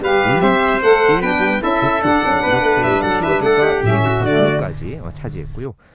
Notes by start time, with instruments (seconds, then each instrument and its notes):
0.00 tuba G3, saxophone G4, trumpet B4, violin F5
0.40 tuba C4, trumpet C5, violin E5
0.81 tuba A3, saxophone A4, violin F#5
1.21 tuba B3, saxophone D4, trumpet B4, violin G5
1.59 tuba C#4, saxophone E4, trumpet A4, violin E5
2.01 tuba D4, saxophone D4, violin F#5
2.25 tuba C#4
2.41 tuba B3, trumpet B4
2.61 tuba A3
2.83 tuba G3, violin E5
3.01 tuba F#3, trumpet A4, violin F#5
3.22 tuba G3, trumpet B4, violin E5
3.41 tuba A3, trumpet A4, violin F#5
3.61 trumpet G4
3.82 tuba A2, saxophone C#4, violin E5
4.04 trumpet F#4
4.22 tuba D3, saxophone A3, violin D5